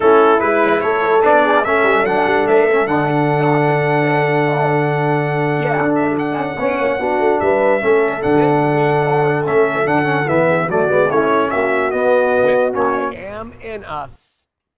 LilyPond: <<
  \new Staff \with { instrumentName = "trumpet" } { \time 4/4 \tempo 4 = 146 a'4 b'4 cis''4 d''4 | e''4 fis''4 e''4 fis''4~ | fis''1~ | fis''2~ fis''8 e''8 fis''4~ |
fis''2 e''2 | fis''2. e''4 | fis''4 e''4 d''4 cis''4 | e''4 dis''2 cis''4 | }
  \new Staff \with { instrumentName = "horn" } { \time 4/4 e'2 a'4. gis'8 | a'1~ | a'1~ | a'1 |
cis''4 fis'4 b'4 a'4~ | a'1~ | a'4. gis'8 fis'4 e'4 | fis'1 | }
  \new Staff \with { instrumentName = "trombone" } { \time 4/4 cis'4 e'2 d'4 | cis'4 d'4. cis'8 d'4~ | d'1~ | d'1 |
cis'4 d'2 cis'4 | d'2. cis'4 | d'8 cis'8 b4 a8 b8 cis'4~ | cis'4 b2 cis'4 | }
  \new Staff \with { instrumentName = "tuba" } { \time 4/4 a4 gis4 a4 b4 | a8 g8 fis8 g8 a4 d4~ | d1~ | d2 d'4. cis'8 |
b8 ais8 b8 a8 g4 a4 | d2. a4 | d4 e4 fis8 gis8 a4 | ais4 b2 ais4 | }
>>